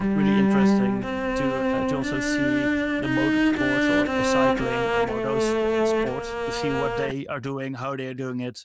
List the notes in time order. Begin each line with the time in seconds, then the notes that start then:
0.00 G3
1.02 C4
2.02 D4
3.03 D#4
3.56 D4
4.06 C4
4.58 A#3
5.08 A3
6.07 A#3